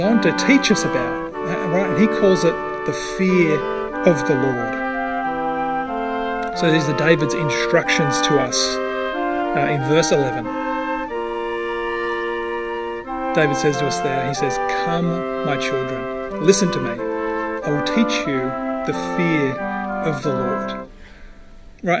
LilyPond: <<
  \new Staff \with { instrumentName = "flute" } { \time 4/4 \tempo 4 = 92 b'4 cis''4 d''2~ | d''2. e''8 f''8 | g''4 f''4. dis''8 d''4 | g''4 dis''4 f''4 g''4 |
a''4 ais''2. | g''4 f''4 g''4 e''4~ | e''4 d''4 c''4 d''4 | e''4 d''2 c''4 | }
  \new Staff \with { instrumentName = "oboe" } { \time 4/4 g'2 a'2~ | a'4 b'4 g'2~ | g'4 c''4 a'4 ais'4 | d''4 c''4. ais'4. |
c''4 d''2. | c''2 d''4 c''4~ | c''4 b'4 a'4 g'8 f'8 | e'4 a'4 g'8 f'8 e'4 | }
  \new Staff \with { instrumentName = "clarinet" } { \time 4/4 d'4 e'4 fis'2~ | fis'4 g'4 d'4 c'4~ | c'2 f'2 | d'4 g'4 f'4 dis'8 d'16 dis'16~ |
dis'4 f'2. | e'4 a'4 g'2~ | g'4. f'8 e'4 d'4 | c'2 b4 g4 | }
  \new Staff \with { instrumentName = "bassoon" } { \time 4/4 g8 fis8 e4 d2~ | d4 g8 a8 b4 c'4 | e4 a4 f4 ais4 | b4 c'4 d'4 dis'4 |
c'4 ais2. | c'4 f4 b4 c'4~ | c'4 g4 a4 b4 | c'4 f4 g4 c4 | }
>>